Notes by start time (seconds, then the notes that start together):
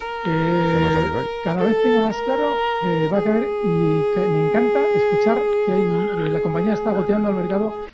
0.00 A#4
1.58 A4
2.10 A#4
3.13 G#4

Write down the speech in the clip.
que cada vez tengo más claro que va a caer y me encanta escuchar que, hay, la compañía está goteando al mercado